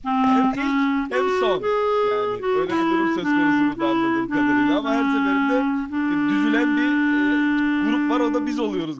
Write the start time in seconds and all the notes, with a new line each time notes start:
0.04 C4
0.54 C#4
1.09 F#4
1.59 G#4
2.39 F#4
2.67 E4
3.20 D4
3.75 E4
4.27 D4
4.81 C#4
5.89 D4